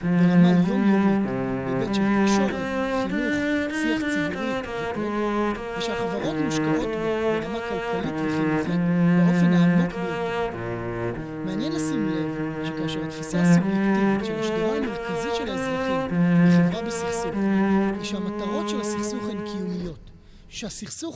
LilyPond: \new Staff \with { instrumentName = "cello" } { \time 4/4 \tempo 4 = 97 f4 g4 c4 g4 | c'4 d'4 dis'8 d'8 c'8 ais8 | gis4 ais4 dis4 a4 | ais4 dis4 f2 |
ais4 ais,4 dis2~ | dis4. f8 g4 a4 | ais4 c'4 f4 ais4 | g4 gis2. | }